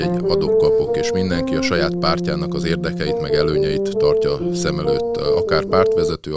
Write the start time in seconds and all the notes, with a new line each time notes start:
0.00 F3
0.22 G3
0.45 A3
0.86 A#3
1.31 C4
1.74 F3
3.06 A#3
3.27 A3
3.52 G3
3.93 A3
4.39 F3
4.84 A#3
5.24 A3
5.46 G3
5.69 A3